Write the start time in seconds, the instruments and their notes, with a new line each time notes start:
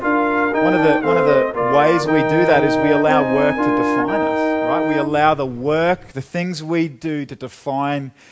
0.00 tuba D4, trombone F4, horn A#4, trumpet F5
0.53 trombone D#4, tuba D#4, trumpet G5
0.76 trombone D4
1.02 tuba A3, trombone C4, horn C5, trumpet F5
1.27 trumpet D#5
1.53 tuba A#3, trombone F4, horn A#4, trumpet D5
2.01 tuba D#3, trombone D#4, trumpet G5
2.54 tuba D#4
2.80 tuba D4
3.06 tuba C4, horn C5, trumpet G#5
3.54 tuba D4, trombone F4, horn A#4
4.07 tuba D#4, trombone D#4, trumpet G5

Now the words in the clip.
One of, the, one of the ways we do that is we allow work to define us, right? We allow the work, the things we do to define